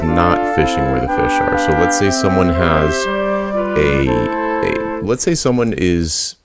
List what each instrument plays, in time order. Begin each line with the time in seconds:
0.00 bassoon D4, clarinet F4, oboe A4
0.07 flute F5
0.53 bassoon C4, clarinet E4
1.05 bassoon B3, clarinet D4, oboe G4, flute G5
1.53 flute F5
2.03 bassoon C4, clarinet C4, flute E5
2.52 clarinet G4, oboe C5
3.04 bassoon G3, flute D5
3.52 clarinet F4, oboe B4
4.04 bassoon A3, clarinet E4, oboe A4, flute C5